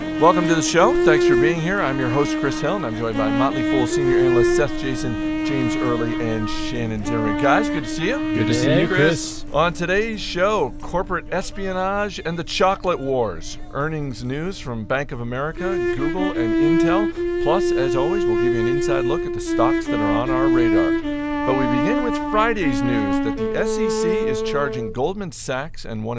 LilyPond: \new Staff \with { instrumentName = "viola" } { \time 4/4 \tempo 4 = 77 dis'4 f'4 dis'2 | cis'8 dis'8 f'4 dis'2~ | dis'4 d'4 dis'2 | d'1~ |
d'1 | f'8 e'16 d'16 e'4 f'2~ | f'4 e'8 d'8 e'4 d'4~ | d'4 cis'4 a2 | }